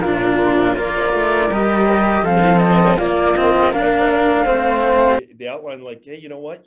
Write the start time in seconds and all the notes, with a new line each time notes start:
0.00 A#2 D4 F4 A#4
0.75 A#3 F4 A#4 D5
1.13 A3
1.50 G3 G4 D#5
2.22 F3 C4 A4 F5
2.58 D#5
2.97 A#3 F4 D5
3.35 C4 D#5
3.70 D4 A#4 F5
4.45 A3 C4 C5